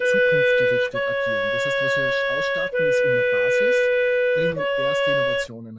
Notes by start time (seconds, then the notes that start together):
0.00 B4
0.93 C#5
2.72 B4
4.55 C#5